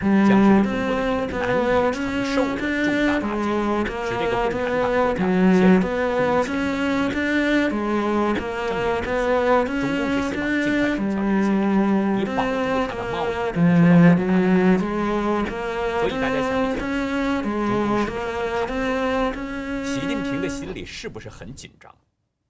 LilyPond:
\new Staff \with { instrumentName = "cello" } { \time 4/4 \tempo 4 = 93 g4 c'4 b4 cis'4 | d'4 gis4 ais4 b4 | fis4 b4 cis'4 d'4 | gis4 ais4 b4 cis'4 |
d'4 g2 c'4 | ais4 f4 fis4 gis4 | ais4 c'4 cis'4 gis4 | ais4 c'4 cis'2 | }